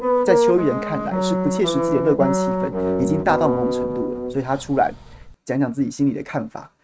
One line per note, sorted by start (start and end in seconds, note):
0.00 0.26 B3
0.26 0.53 A#3
0.56 1.10 G#3
1.10 1.62 F#3
1.62 2.16 E3
2.18 2.71 F#3
2.71 3.25 F#2
3.25 4.33 B2